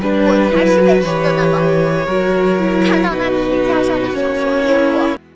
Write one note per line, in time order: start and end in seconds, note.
0.00 0.52 G3
0.00 0.51 D4
0.00 2.05 B4
0.00 1.04 B4
0.51 1.03 F#3
0.51 0.77 E4
0.77 1.03 F#4
1.03 2.06 E3
1.03 2.08 G4
1.03 3.11 C#5
2.05 3.10 F#3
2.05 2.58 F#4
2.05 3.09 A#4
2.58 3.10 E4
3.09 4.12 B2
3.09 4.13 D#4
3.09 4.64 F#4
3.09 4.15 B4
4.12 5.16 A#3
4.12 5.16 C#4
4.12 5.17 C#5
4.66 5.17 E4